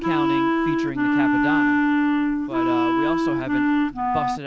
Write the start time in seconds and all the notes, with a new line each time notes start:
0.00 E4
0.93 D4
2.50 E4
3.44 D4
3.93 B3